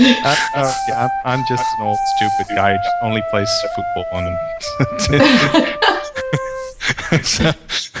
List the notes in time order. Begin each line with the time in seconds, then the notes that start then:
0.00 A5
0.62 G5
1.23 A5
1.83 G5
2.47 F5
3.08 E5
3.70 F5
3.99 E5
4.62 D5
6.13 C5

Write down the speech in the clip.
Uh, uh, yeah, I'm, I'm just an old stupid guy. who Only plays football on. so,